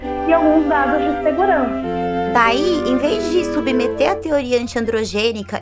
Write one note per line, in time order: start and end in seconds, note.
0.00 1.22 B3
0.00 1.21 D4
0.00 1.82 G4
0.00 0.61 G5
0.64 1.22 F5
1.21 2.42 C4
1.21 1.81 C4
1.21 1.81 E5
1.81 2.42 F3
1.81 2.42 A4
1.81 2.42 F5
2.42 3.02 G3
2.42 3.62 B3
2.42 2.73 G4
2.42 3.02 D5
2.73 3.03 F4
3.02 3.64 G#3
3.02 4.26 E4
3.02 3.32 E5
3.33 3.64 D5
3.62 4.22 A3
3.62 4.26 A3
3.62 3.93 C5
3.93 4.24 D5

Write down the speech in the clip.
e alguns dados de segurança. Daí, em vez de submeter a teoria antiandrogênica